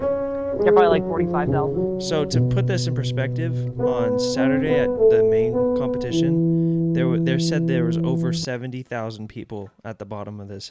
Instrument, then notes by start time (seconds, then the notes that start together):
tuba
0.00 C#4
0.58 G#3
0.89 F#3
1.16 F3
1.46 C#3
1.75 F#3
2.32 B2
3.79 B3
4.35 C4
4.68 B3
4.97 A3
5.53 B3
6.09 E3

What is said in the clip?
Yeah, probably like forty-five thousand. So to put this in perspective, on Saturday at the main competition, there were there said there was over seventy thousand people at the bottom of this